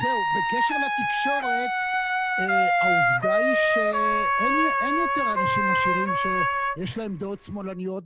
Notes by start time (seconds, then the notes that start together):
0.00 A#5
0.69 G#5
1.42 F#5
2.48 F5
3.21 D#5
3.93 C#5
5.35 C5
6.06 C#5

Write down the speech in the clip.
זהו, בקשר לתקשורת, העובדה היא שאין יותר אנשים עשירים שיש להם דעות שמאלניות